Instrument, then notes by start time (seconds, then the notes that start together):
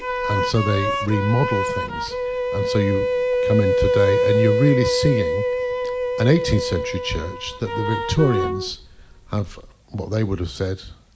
violin
0.00 B4
0.54 C#5
1.08 B4
1.88 A#4
2.10 B4
7.65 A#4
8.16 F#4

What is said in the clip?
and so they remodel things. And so you come in today and you're really seeing an 18th century church that the Victorians have, what they would have said,